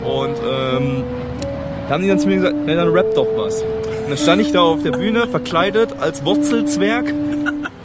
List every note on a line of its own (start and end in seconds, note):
0.00 0.68 A#3
0.68 1.37 B3
1.37 2.07 C#4
2.08 2.78 D4
2.79 4.17 A3
4.17 4.86 D4
4.86 5.55 B3
5.56 6.26 C#4
6.26 7.65 D4